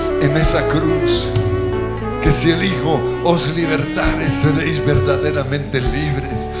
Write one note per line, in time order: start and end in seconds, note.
0.00 0.39 F#4
0.41 0.80 G#4
0.80 0.99 F#4
0.99 1.19 F4
1.19 1.99 F#4
2.03 2.40 G#4
2.40 3.60 F#4
3.60 3.80 C#4
3.81 4.19 D#4
4.19 4.59 C#4
4.62 5.42 F#4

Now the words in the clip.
en esa cruz. Que si el Hijo os libertare, seréis verdaderamente libres.